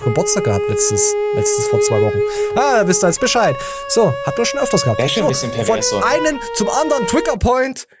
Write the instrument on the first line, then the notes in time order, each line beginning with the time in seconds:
violin
0.00 G#4
3.16 C#5
5.78 B4
6.32 A#4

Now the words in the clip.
Geburtstag gehabt letztes, letztes vor zwei Wochen. Ah, wisst ihr jetzt Bescheid. So, habt ihr schon öfters gehabt. Ja, ist schon ein bisschen pervers Von so, einen zum anderen Triggerpoint